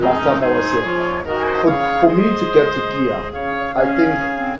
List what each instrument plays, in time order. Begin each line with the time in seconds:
0.00 bassoon G#3, clarinet C4, oboe D#4, flute G#4
0.18 clarinet C#4, flute A#4
0.39 clarinet D#4, oboe G#4, flute C5
0.84 bassoon F3, clarinet F4, flute C#5
1.24 bassoon D#3, clarinet F#4, oboe A#4, flute D#5
1.46 oboe C5
1.65 bassoon C#3, clarinet G#4, oboe C#5, flute F5
2.07 bassoon G#3, oboe C5, flute D#5
3.32 bassoon C#3, oboe C#5, flute F5
3.75 bassoon C#4, clarinet C#4, oboe G#4
4.16 bassoon C#3
4.36 clarinet C4